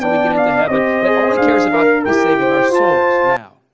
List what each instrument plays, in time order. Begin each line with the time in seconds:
0.00 tuba B3, trombone D4, horn D5, trumpet G5
0.37 trumpet F5
0.67 tuba C4, trombone G4, horn C5, trumpet D#5
1.06 trombone G#4
1.36 tuba D4, trumpet F5
1.71 trombone A#4, horn A#4
2.04 tuba E4, trombone G4, trumpet G5
2.39 horn C5
2.70 tuba F4, trombone F4, trumpet A5